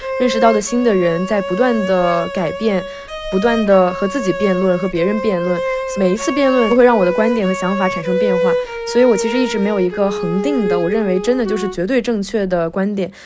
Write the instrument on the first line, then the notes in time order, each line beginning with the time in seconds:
violin
0.00 C5
0.65 C#5
3.07 D#5
3.70 C#5
4.95 C5
6.16 C#5
6.79 B4
7.42 C#5
8.03 B4
8.65 A#4
9.90 G#4
11.43 F#4